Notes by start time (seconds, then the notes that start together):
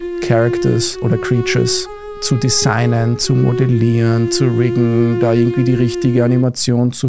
0.00 F4
0.92 F#4
1.85 G#4
3.23 F#4
3.70 F4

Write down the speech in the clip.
Characters oder Creatures zu designen, zu modellieren, zu riggen, da irgendwie die richtige Animation zu